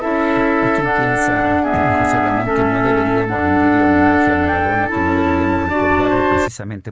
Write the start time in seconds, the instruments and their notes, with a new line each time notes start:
0.00 bassoon C#4, clarinet E4, oboe A4, flute E5
0.82 bassoon D4, clarinet D4, flute F#5
1.62 clarinet B3, oboe G#4, flute E5
2.45 bassoon A3, clarinet C#4, oboe A4
3.27 clarinet D4, bassoon D4, flute F#5
4.47 flute G5
4.86 bassoon C#4, clarinet E4, flute A5
5.68 bassoon D4, clarinet F#4, oboe D5
6.09 oboe C5